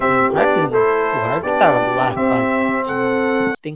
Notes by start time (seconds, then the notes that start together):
0.00 C4 G4 E5
0.35 B3 D4 D5
0.70 A3 E4 A4 C5
1.42 B3 D4 G4 D5
2.14 C4 E5
2.86 A4 F#5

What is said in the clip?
o Harvick, o Harvick tá lá quase. Não tem